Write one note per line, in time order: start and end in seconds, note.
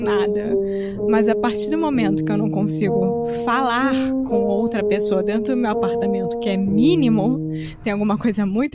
0.00 0.48 G#3
0.48 0.95 G3
0.97 1.92 G#3
1.93 2.86 D#3
2.86 3.81 A#3
3.81 4.29 C4
4.29 4.75 A#3
4.75 5.71 G#3
5.71 6.67 A#3
6.67 7.62 D#3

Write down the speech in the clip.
nada. Mas a partir do momento que eu não consigo falar com outra pessoa dentro do meu apartamento, que é mínimo, tem alguma coisa muito